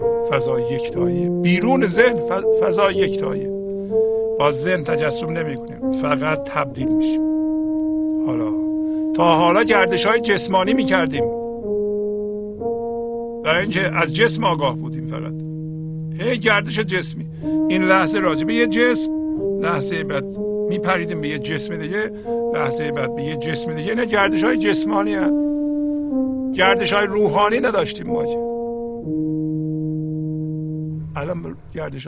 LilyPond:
\new Staff \with { instrumentName = "tuba" } { \time 4/4 \tempo 4 = 62 ais4 f4 ais8 a8 g4 | a4 ais4 c'8 cis'8 dis'4~ | dis'2 ais4 c'8 ais8 | gis4 ais4 dis2~ |
dis2 dis'2 | g4 gis2 ais4~ | ais4 dis'4 d'4 c'8 ais8 | gis4 ais4 dis2 | }